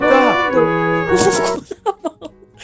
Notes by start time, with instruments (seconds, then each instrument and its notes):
0.00 tuba B3, trombone F#4, horn B4, trumpet D5
0.50 tuba E3, trombone G#4, trumpet C#5
1.06 tuba F#3, trombone F#4, horn A#4
1.34 trombone E4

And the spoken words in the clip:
Todo mundo com o cu na mão.